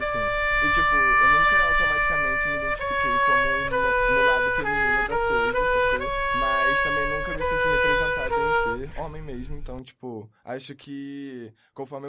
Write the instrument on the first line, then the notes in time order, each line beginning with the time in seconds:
oboe
0.00 D5
2.79 C#5
3.71 B4
4.63 G#4
5.10 A#4
5.53 B4
5.99 C#5
7.39 B4
8.30 A#4